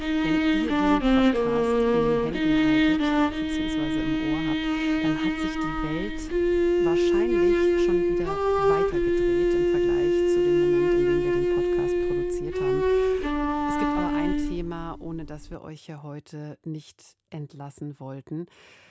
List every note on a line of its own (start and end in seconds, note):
0.00 0.66 D#4
0.69 1.01 D4
1.01 1.33 C4
1.33 2.32 A#3
2.34 2.99 D#4
2.99 3.31 D4
3.31 6.28 D#4
6.30 8.25 F4
8.25 8.91 G4
8.91 12.52 F4
12.52 13.18 F#4
13.22 14.54 D4